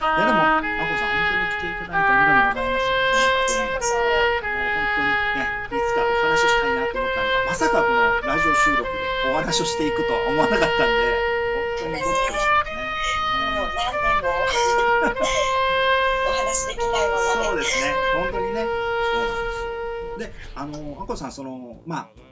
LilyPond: \new Staff \with { instrumentName = "oboe" } { \time 4/4 \tempo 4 = 95 dis'4 gis'2 g'4 | c''2 ais'4 gis'4~ | gis'4 ais'2 c''4 | ais'4 d''4 c''4 ais'4~ |
ais'2. c''8 d''8 | dis''2 d''8 c''8 ais'4 | c''2~ c''8 ais'4. | c''4 ais'2. | }